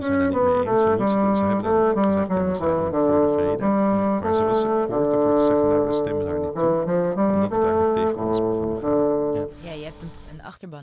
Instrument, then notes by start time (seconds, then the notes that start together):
bassoon
0.00 C#4
0.32 B3
0.65 A3
0.98 G3
1.62 A3
1.94 G3
2.28 F#3
2.59 E3
2.91 D3
3.60 G3
4.22 A3
4.89 D3
6.54 E3
6.85 F3
7.15 G3
7.49 A3
8.14 A2
8.81 D3